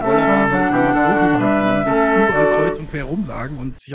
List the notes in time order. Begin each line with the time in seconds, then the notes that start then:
0.00 A3 C#4 A4 E5
0.26 G3
0.49 F#3 D4 F#5
0.71 E3 G4
0.93 D3 A4
1.14 F#4
1.39 G3 B4 E5
1.81 A3 C#4 A4
2.30 D3 F#4 D5